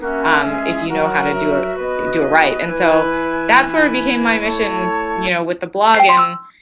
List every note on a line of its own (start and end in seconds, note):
0.00 0.44 A#3
0.00 0.87 C#4
0.00 0.44 F#4
0.00 0.88 E5
0.44 0.90 G#3
0.44 0.88 G#4
0.87 1.77 F#3
0.87 2.64 F#4
0.87 1.76 A#4
0.87 1.33 F#5
1.33 1.77 E5
1.76 2.65 B3
1.76 4.40 B4
1.76 2.65 D#5
2.64 4.42 E3
2.64 5.29 E4
2.64 4.42 G#5
4.40 5.30 A3
4.40 5.28 C#5
4.40 5.30 A5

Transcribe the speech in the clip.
um, if you know how to do it do it right and so that sort of became my mission you know with the blog and